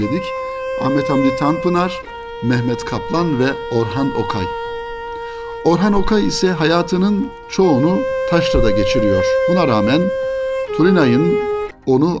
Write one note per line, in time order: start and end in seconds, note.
0.00 2.03 C5
2.05 7.62 A#4
7.62 10.67 C5
10.67 11.69 G#4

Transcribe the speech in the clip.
dedik. Ahmet Hamdi Tanpınar, Mehmet Kaplan ve Orhan Okay. Orhan Okay ise hayatının çoğunu taşrada geçiriyor. Buna rağmen Turinay'ın onu